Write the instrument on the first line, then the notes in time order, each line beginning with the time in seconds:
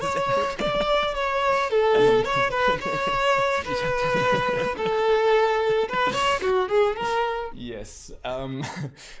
violin
0.00 C#5
0.59 D5
1.14 C#5
1.70 A4
2.24 C#5
2.50 B4
2.80 C#5
3.64 B4
4.77 A4
5.88 B4
6.12 C#5
6.41 F#4
6.68 G#4
6.96 A#4